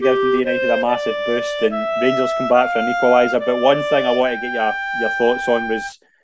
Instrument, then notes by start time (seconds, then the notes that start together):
clarinet
0.00 G4
0.43 C5
0.86 D5
1.70 E5
2.53 F5
3.38 D5
4.23 G5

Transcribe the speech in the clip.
gives Dundee United a massive boost, and Rangers come back for an equaliser. But one thing I want to get your your thoughts on was